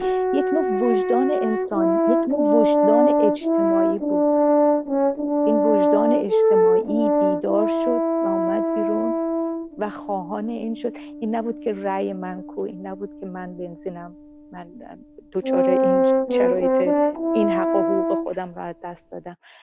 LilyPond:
\new Staff \with { instrumentName = "horn" } { \time 4/4 \tempo 4 = 105 fis'2. e'4 | d'2 e'4 d'4~ | d'8 cis'8 d'2 a'4 | d'4 e'2.~ |
e'4 d'2.~ | d'1~ | d'2. c'4~ | c'8 b8 c'8 d'8 e'2 | }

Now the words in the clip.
یک نوع وجدان انسان یک نوع وجدان اجتماعی بود. این وجدان اجتماعی بیدار شد و آمد بیرون و خواهان این شد. این نبود که رأی من کو این نبود که من بنزینم. من دچار این شرایط این حق و حقوق خودم را دست دادم.